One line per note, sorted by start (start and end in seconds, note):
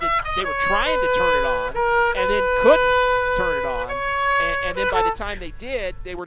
0.00 0.22 E5
0.24 0.43 D#5
0.43 0.85 C#5
0.85 1.71 B4
1.74 2.15 A#4
2.15 3.87 B4
3.87 4.74 C#5
4.75 4.92 B4
4.92 5.14 A4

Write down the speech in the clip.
to they were trying to turn it on and then couldn't turn it on and, and, then by the time they did, they were